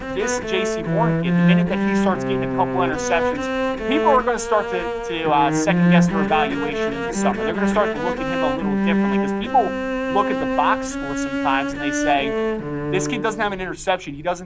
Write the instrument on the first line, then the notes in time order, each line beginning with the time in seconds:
cello
0.00 C4
0.20 B3
0.42 A3
0.85 E3
1.24 F3
1.70 G3
2.12 C3
2.93 B3
3.36 C4
3.78 A3
4.20 A#3
5.27 D#3
5.67 F3
6.10 G3
6.28 A3
6.53 A#3
6.72 A3
6.92 A#3
7.14 G3
7.35 A3
7.54 G3
7.77 A3
7.96 B3
8.17 C4
8.60 G3
9.45 C4
10.91 C#4
11.75 D4
12.19 A3
12.59 D3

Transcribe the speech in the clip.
this J.C. Horn kid, the minute that he starts getting a couple interceptions, people are going to start to, to uh, second guess their evaluation in the summer. They're going to start to look at him a little differently because people look at the box score sometimes and they say, this kid doesn't have an interception. He doesn't